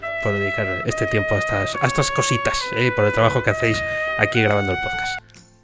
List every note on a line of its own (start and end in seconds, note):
0.02 0.89 E5
0.89 1.73 D#5
1.73 2.60 C#5
2.60 3.47 B4
3.49 4.34 D#5
4.34 5.19 F#5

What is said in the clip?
por dedicar este tiempo a estas, a estas cositas, ¿eh? por el trabajo que hacéis aquí grabando el podcast.